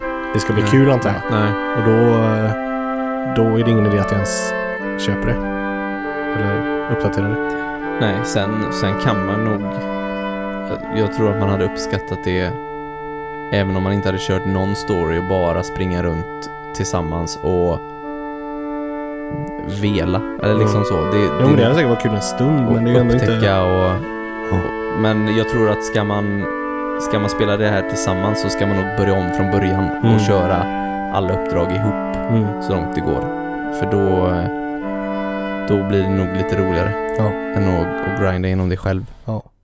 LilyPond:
<<
  \new Staff \with { instrumentName = "flute" } { \time 4/4 \tempo 4 = 50 c''4 d''4 e''4 d''8 c''8 | b'4 a'2 d''4 | e''2 fis''2~ | fis''1~ |
fis''4 d''4 e''4. d''8 | cis''2 d''4 e''4 | fis''4 g''4 e''4 fis''4~ | fis''4 e''2. | }
  \new Staff \with { instrumentName = "oboe" } { \time 4/4 g'2. a'4~ | a'8 g'4. fis'8 g'8 a'4 | b'4 a'2.~ | a'1~ |
a'4 b'2 a'8 gis'8 | a'2~ a'8 gis'8 a'4~ | a'4 b'4 a'2~ | a'4 b'4 a'4. g'8 | }
  \new Staff \with { instrumentName = "clarinet" } { \time 4/4 e'4 d'4 c'4 a4 | d'1~ | d'4 cis'4 d'2~ | d'1~ |
d'8 e'8 fis'4 b4 e'4~ | e'2 d'4 e'4 | d'2 cis'4 d'4~ | d'2. cis'4 | }
  \new Staff \with { instrumentName = "bassoon" } { \time 4/4 c'4 b4 c'4 fis4 | g4 d4. e8 fis4 | g4 a4 d2~ | d2. d'4~ |
d'8 cis'8 b8 a8 gis8 fis8 e4 | a2 b4 cis'4 | d'4 g4 a8 g8 fis8 e8 | d4 g4 a2 | }
>>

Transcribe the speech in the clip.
det ska bli Nej. kul antar jag. Nej. Och då, eh, då är det ingen idé att jag ens köper det. Eller uppdaterar det. Nej, sen, sen kan man nog Jag tror att man hade uppskattat det Även om man inte hade kört någon story och bara springa runt tillsammans och Vela, eller liksom Mm. så det, Jo men det hade säkert varit kul en stund men det är ju ändå inte... och, och Men jag tror att ska man Ska man spela det här tillsammans så ska man nog börja om från början Mm. och köra alla uppdrag ihop Mm. så långt det går För då Då blir det nog lite roligare Ja. än att, att grinda igenom det själv Ja.